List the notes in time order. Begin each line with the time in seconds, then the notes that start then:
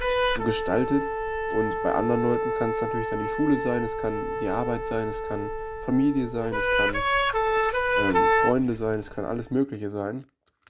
0.00 B4
0.38 A4
6.51 B4
6.93 C#5
7.33 A4
7.73 B4
8.13 A4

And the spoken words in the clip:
gestaltet. Und bei anderen Leuten kann es natürlich dann die Schule sein, es kann die Arbeit sein, es kann Familie sein, es kann ähm, Freunde sein, es kann alles Mögliche sein.